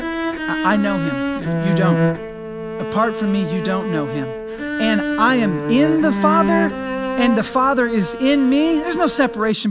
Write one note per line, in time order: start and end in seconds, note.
0.00 0.35 E4
0.37 0.71 D#4
0.71 1.41 C#4
1.44 2.15 E3
2.16 4.58 A3
4.58 5.28 D4
5.28 5.99 D3
6.00 6.70 G3
6.70 7.40 C4
7.41 9.51 A#3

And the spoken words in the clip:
I know him, you don't. Apart from me, you don't know him. and I am in the Father and the Father is in me, there's no separation